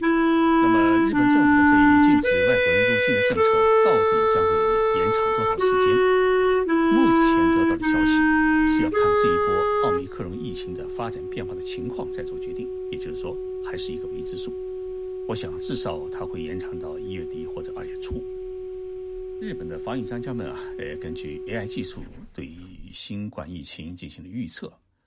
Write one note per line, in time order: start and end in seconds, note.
0.00 1.11 E4
1.11 2.22 D4
2.23 3.34 B4
3.35 5.57 A4
5.58 6.65 F#4
6.65 7.76 E4
7.79 8.90 D#4
8.91 10.00 G#4
10.00 21.94 F#4